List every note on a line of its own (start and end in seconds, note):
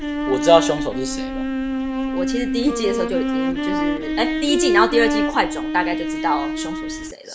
0.00 0.88 D4
0.91 2.67 C4
2.67 3.10 A#3
3.10 3.55 C4
3.55 3.99 D4
4.01 4.46 D#4
4.48 4.90 F4
4.90 5.32 D4
5.32 7.09 D#4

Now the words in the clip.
我知道凶手是谁了。我其实第一季的时候就已经就是哎、第一季，然后第二季快转，我大概就知道凶手是谁了。